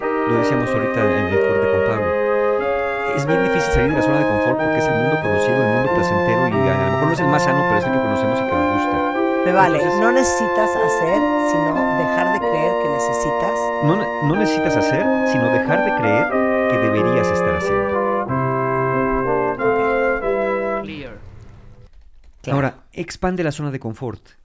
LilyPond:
<<
  \new Staff \with { instrumentName = "trumpet" } { \time 4/4 \tempo 4 = 92 dis''1 | f''4 g''4 gis''4 g''4 | gis''4 a''4 ais''4 a''4 | g''2. a''4~ |
a''4 ais''4 a''4 ais''4~ | ais''2 g''4 gis''4 | g''8 f''8 dis''4 d''2 | c''2 f''4 e''4 | }
  \new Staff \with { instrumentName = "horn" } { \time 4/4 ais'4 c''4 cis''4 c''4 | cis''2 c''4 ais'4 | c''2 e''4 c''4~ | c''4. b'8 c''2~ |
c''4 d''4 dis''4 d''4~ | d''2 ais'4 c''4 | d''4 c''2 b'4 | g'2 c''4 b'4 | }
  \new Staff \with { instrumentName = "trombone" } { \time 4/4 g'4. gis'8 ais'4 gis'4~ | gis'4 ais'4 dis'2~ | dis'4 f'4 g'4 f'4 | e'4 f'4 g'4 f'4~ |
f'1~ | f'2 dis'2 | d'4 g'4 gis'4 g'8 f'8 | e'4. d'8 c'4 e'4 | }
  \new Staff \with { instrumentName = "tuba" } { \time 4/4 dis'8 d'8 c'4 g4 gis4 | cis'4 c'8 ais8 dis'4 dis4 | gis4 f4 c4 f4 | c'4 d'4 e'4 f'4~ |
f'8 a8 d'4 c'4 ais4~ | ais2 dis'8 d'8 c'4 | b4 c'4 f4 g4 | c4 c'8 ais8 a4 g4 | }
>>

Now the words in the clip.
Lo decíamos ahorita en el corte con Pablo. Es bien difícil salir de la zona de confort porque es el mundo conocido, el mundo placentero y a, lo mejor no es el más sano, pero es el que conocemos y que nos gusta. Me vale, no necesitas hacer, sino dejar de creer que necesitas. No, no necesitas hacer, sino dejar de creer que deberías estar haciendo. Ok. Clear. Ahora, expande la zona de confort.